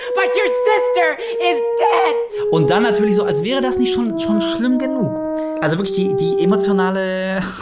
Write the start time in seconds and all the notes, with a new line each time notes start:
0.00 B4
1.17 A#4
2.29 G#4
3.48 F#4
4.04 E4
4.60 D#4
5.78 G4